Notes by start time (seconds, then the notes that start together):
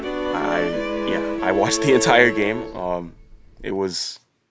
0.00 B3 D4 F#4 D5
0.39 A3
0.71 G#3 E4 B4
1.38 A3 A4 C#5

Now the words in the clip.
I yeah, I watched the entire game. Um, it was